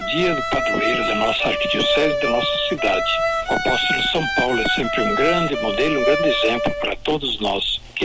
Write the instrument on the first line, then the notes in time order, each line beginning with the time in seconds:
violin
0.00 E5
1.39 D5
2.77 E5
3.45 F#5
4.18 G5
4.48 F#5
4.82 E5
5.52 D5